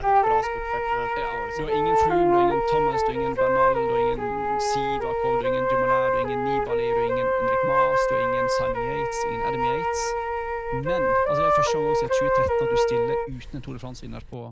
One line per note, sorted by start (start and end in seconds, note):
0.02 0.23 G4
0.23 0.41 A4
0.41 1.66 A#4
1.67 2.09 A4
2.09 2.50 F4
2.50 2.91 A#4
2.91 3.12 A4
3.13 3.34 A#4
3.37 3.73 C5
3.73 4.15 A#4
4.17 5.00 G#4
5.00 5.42 A#4
5.42 6.23 C5
6.23 6.65 G#4
6.68 7.08 A#4
7.08 8.74 C5
8.74 10.82 A#4
10.84 11.25 C5
11.25 11.66 D5
11.66 12.07 A#4
12.09 12.47 C5
12.47 13.31 A#4